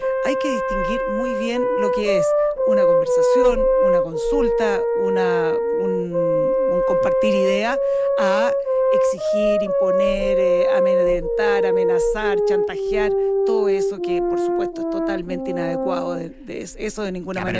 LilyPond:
\new Staff \with { instrumentName = "horn" } { \time 4/4 \tempo 4 = 118 c''2. b'4 | d''4 c''4 b'4 c''4 | ais'1 | c''2. cis''4~ |
cis''4 c''4 dis''4 cis''4 | c''2 ais'2 | gis'4 g'2~ g'8 f'8~ | f'4 e'4 c'2 | }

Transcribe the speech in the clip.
hay que distinguir muy bien lo que es una conversación, una consulta, una, un, un compartir idea a exigir, imponer, eh, amedrentar, amenazar, chantajear, todo eso que por supuesto es totalmente inadecuado de, eso de ninguna manera.